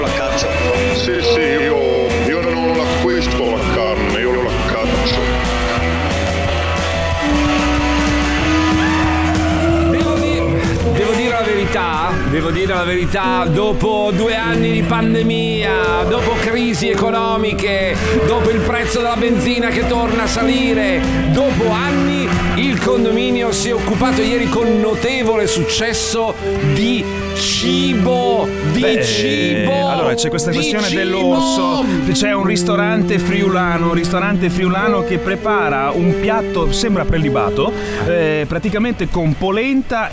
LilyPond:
\new Staff \with { instrumentName = "tuba" } { \time 4/4 \tempo 4 = 50 cis'8 b8 ais4 b4 fis4 | b4 cis'4 d'4 dis'4 | e'4 ais4 fis4 b4 | e4 a4 g4 a4 |
b4 c'4 f4 g4 | c'8 ais8 a4 g4 f8 g8 | a16 gis16 f8 ais4 c'4 f4~ | f4 ais8 gis8 g4 gis4 | }